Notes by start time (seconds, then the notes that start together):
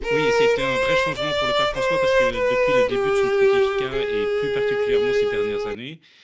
0.03 A#4
0.56 C5
1.15 D5
1.74 C5
2.32 B4
2.89 G4
3.91 G#4